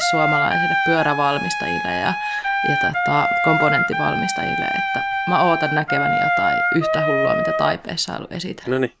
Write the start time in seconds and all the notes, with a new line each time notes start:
0.00 F5
0.50 G5
0.96 G#5
2.43 G5
2.93 F5
3.91 G5
5.87 F5
6.80 D#5